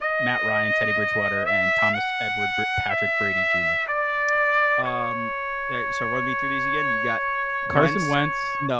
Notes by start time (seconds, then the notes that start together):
0.00 D#5
1.45 E5
1.93 F#5
2.90 E5
3.87 D5
4.84 C#5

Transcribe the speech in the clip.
Matt Ryan, Teddy Bridgewater, and Thomas Edward Br- Patrick Brady Jr. Um, so run me through these again. You got Carson Wentz, Wentz no,